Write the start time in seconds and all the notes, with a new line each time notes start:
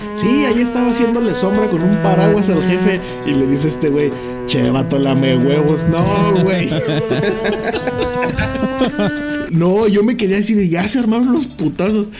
0.00 G#3
0.58 A#3
1.15 B3
1.78 E3
2.37 F#3
2.96 B2
4.75 E3
6.53 A3
7.74 B3
8.33 C4
8.89 D4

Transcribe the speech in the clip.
Sí, ahí estaba haciéndole sombra con un paraguas al jefe y le dice este güey, che, vato, lame huevos. No, güey. No, yo me quería decir de ya se armaron los putazos.